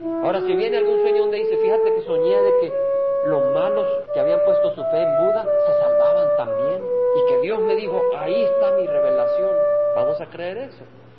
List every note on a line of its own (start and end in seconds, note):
0.00 0.33 E4
0.33 0.64 F#4
0.64 1.33 G#4
1.36 2.04 A4
2.05 2.67 B4
2.67 4.03 C#5
4.07 4.75 D5
4.77 5.45 E5
5.45 6.45 D5
6.45 6.79 C#5
6.79 7.48 B4
7.48 7.82 A4
7.83 8.17 B4
8.18 8.85 C#5
8.85 10.22 D5